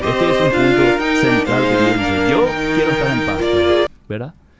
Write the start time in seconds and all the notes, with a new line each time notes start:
0.00 C4 G4 C5 D#5
0.50 D4 F4 F5
0.74 A#4
0.98 D#4 G5
1.23 D4
1.44 G#3 D#4 C5 F5
1.95 A#3 D4 A#4
2.42 D#3 D#4 G5
3.37 A#3 F4 D5
3.67 G#4